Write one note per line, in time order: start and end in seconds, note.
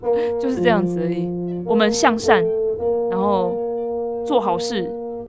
0.02 0.55 A#3
0.55 1.65 F3
1.65 2.21 A#3
2.22 2.78 A3
2.78 5.27 A#3